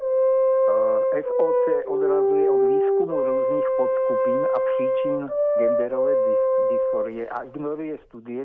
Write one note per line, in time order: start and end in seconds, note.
0.00 1.23 C5
1.23 1.85 B4
1.85 3.08 G4
3.08 5.24 C5
5.27 5.89 D5
5.90 7.13 C5